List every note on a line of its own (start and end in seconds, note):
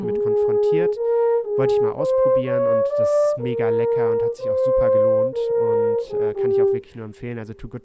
0.00 0.96 G#4
0.96 1.44 A#4
1.44 1.92 G#4
1.96 2.44 C5
2.44 2.90 C#5
2.90 3.38 D5
3.39 4.37 A#4
4.38 5.33 C5
5.33 6.06 A#4
6.09 6.34 G#4
6.34 6.83 G4